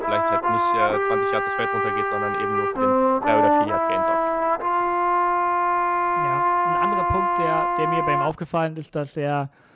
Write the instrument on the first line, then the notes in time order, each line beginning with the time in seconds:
trombone
0.00 E4
0.43 F4
0.91 G4
2.75 C4
3.23 D4
3.67 E4
4.60 F4